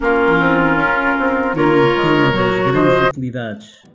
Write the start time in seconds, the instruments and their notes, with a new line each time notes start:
0.00 bassoon A#3, clarinet C#4, oboe F4, flute A#4
0.40 bassoon C4
0.75 bassoon C#4
1.19 bassoon C4
1.54 bassoon A#3, clarinet F4, oboe A#4, flute C#5
1.96 bassoon G#3
2.32 bassoon F#3, clarinet F#4
2.73 bassoon F3, oboe C5, flute D#5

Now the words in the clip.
e hum, lembro-me que uma das grandes utilidades